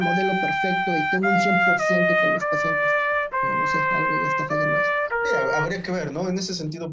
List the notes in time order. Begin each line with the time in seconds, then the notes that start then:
0.00 G5
1.22 F5
1.78 D#5
2.40 D5
3.32 C5
4.49 D5
5.11 A#4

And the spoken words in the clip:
modelo perfecto y tengo un 100% con mis pacientes. No sé, algo ya está fallando ahí. Sí, habría que ver, ¿no? En ese sentido,